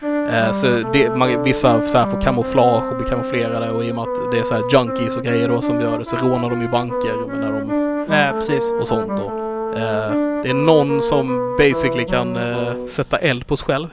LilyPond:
\new Staff \with { instrumentName = "bassoon" } { \time 4/4 \tempo 4 = 149 d'4 g4 a4 d4 | d'4 g4 c'2~ | c'2 b2 | c'4 cis'4 d'4 e'4 |
f'4 b4 cis'4 d'4 | g8 a8 ais4 a8 g8 a4~ | a4 d'4 b4 ais4 | b4 e4 fis4 b,4 | }